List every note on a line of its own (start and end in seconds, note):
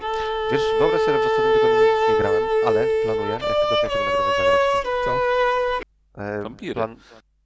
0.00 3.39 A4
3.40 3.88 D5
3.88 4.84 C#5
4.84 5.81 B4